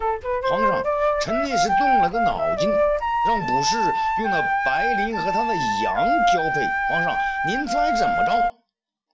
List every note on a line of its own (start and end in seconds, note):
0.00 0.20 A4
0.22 0.42 B4
0.42 0.83 C5
0.83 1.26 D5
1.27 1.48 E5
1.49 1.67 F5
1.67 2.10 G5
2.12 2.34 F5
2.37 2.56 E5
2.56 2.99 D5
3.00 3.39 A#5
3.39 4.23 A5
4.23 5.09 G5
5.12 5.95 A5
5.95 6.37 F5
6.37 7.64 G5
7.65 8.50 F5